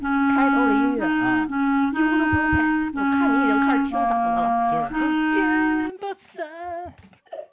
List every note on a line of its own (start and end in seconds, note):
0.00 0.97 C#4
0.97 1.46 D#4
1.47 1.92 C#4
1.92 2.90 D#4
2.92 3.90 C#4
3.90 4.89 A#3
4.90 5.88 D#4